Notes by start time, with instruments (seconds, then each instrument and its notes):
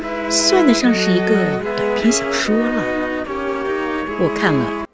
0.00 cello G#3 E4, violin B4, trumpet E5
0.80 cello F#3 F#4, violin A4, trumpet D#5
1.59 cello G#3 B3, violin G#4, trumpet E5
2.05 cello A#3 C#4
2.42 cello B3 D#4, violin F#4, trumpet D#5
3.25 cello A#3 C#4, violin G4, trumpet C#5
3.66 cello D#4
4.06 cello G#3 E4, violin G#4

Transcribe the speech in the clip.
算得上是一个短篇小说了。我看了。